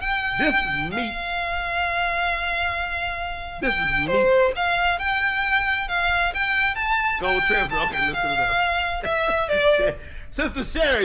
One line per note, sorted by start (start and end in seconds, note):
0.00 0.90 G5
0.91 3.61 F5
3.61 4.06 G5
4.07 4.52 C5
4.55 4.98 F5
4.98 5.88 G5
5.88 6.33 F5
6.34 6.75 G5
6.75 7.20 A5
7.23 7.68 G5
7.70 7.92 A5
7.92 8.13 G5
8.13 9.03 F5
9.04 9.48 E5
9.48 9.93 D5